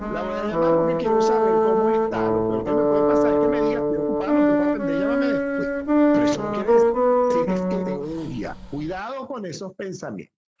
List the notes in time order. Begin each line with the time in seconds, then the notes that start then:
0.00 G#3
0.51 E3
1.03 A3
2.10 A2
2.64 D3
4.25 D4
4.77 C#4
5.86 D4
6.37 G#3
6.66 A#3
6.92 B3
7.45 F#3